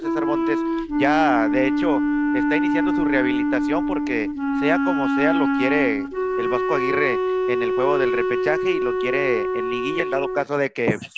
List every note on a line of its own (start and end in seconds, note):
0.00 0.87 E4
0.87 4.34 D4
4.34 6.08 C#4
6.11 10.43 F#4